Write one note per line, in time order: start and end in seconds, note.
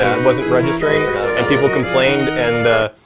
0.00 0.42 B3
0.00 0.40 D#4
0.00 0.39 F#4
0.00 0.58 B4
0.39 0.79 E3
0.39 0.80 E4
0.39 0.59 G#4
0.59 0.79 A#4
0.59 0.79 C#5
0.79 1.19 G#3
0.79 1.22 F#4
0.79 1.22 B4
0.79 1.20 D#5
1.19 1.39 A#3
1.19 1.62 F4
1.19 1.82 A#4
1.19 1.63 D5
1.43 1.63 G#3
1.62 1.83 F#3
1.62 1.79 F#4
1.62 1.82 D#5
1.79 2.04 F3
1.79 2.00 G#4
1.79 2.01 D5
1.79 2.02 F5
2.01 2.44 D#3
2.01 2.61 A#4
2.01 2.41 D#5
2.01 2.42 F#5
2.43 2.83 A#3
2.43 2.83 D5
2.43 2.83 F5
2.61 2.81 G#4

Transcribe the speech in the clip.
and it wasn't registering, I forgot about and people that. complained and. Uh,